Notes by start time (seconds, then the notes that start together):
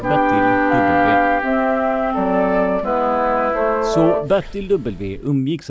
0.00 B3 D4 G4 G5
0.70 F5
1.41 C4 E5
2.12 F#3 A4 D5
2.81 G#3 B3 E4 B4
3.53 A3 C5
3.92 D5